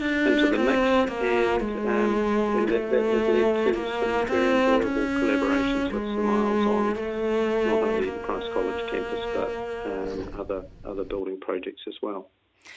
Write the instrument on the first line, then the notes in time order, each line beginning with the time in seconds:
cello
0.00 D4
0.55 C4
1.08 A#3
1.60 G#3
2.70 A3
3.74 A#3
4.28 C4
4.82 C#4
5.91 G#3
6.95 A3
8.04 A#3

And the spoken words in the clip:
into the mix, and um, and that, that has led to some very enjoyable collaborations with Sir Miles on not only the Christ College campus but um, other other building projects as well.